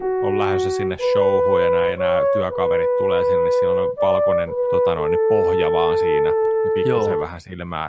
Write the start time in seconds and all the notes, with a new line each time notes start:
0.00 F#4
0.99 B4
1.96 C#5
2.49 B4
3.97 D5
4.47 B4
4.96 A4